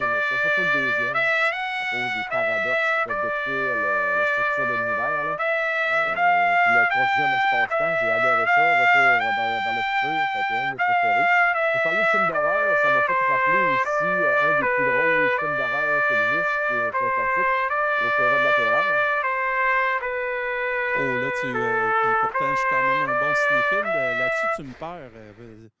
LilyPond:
\new Staff \with { instrumentName = "trumpet" } { \time 4/4 \tempo 4 = 78 d''4. e''8 fis''4 e''4 | d''2. e''4 | f''4 g''4 e''4 f''4 | g''2 f''4 e''4 |
d''4 c''4 d''4 b'4 | d''2 c''4 d''4~ | d''4 c''4 b'2 | a'4 c''4 d''4 e''4 | }